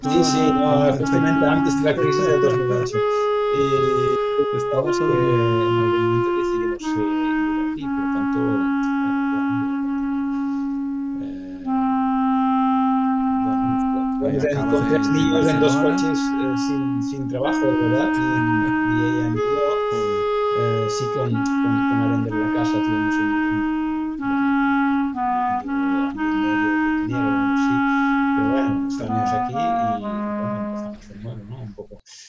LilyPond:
\new Staff \with { instrumentName = "clarinet" } { \time 4/4 \tempo 4 = 62 c'4 cis'4 fis'4 gis'4~ | gis'4 f'2 dis'4 | cis'1 | c'2. cis'4~ |
cis'2 dis'2 | gis'2 cis'4 dis'4~ | dis'4 cis'4 b8 cis'8 dis'4 | cis'2 b8 ais8 gis4 | }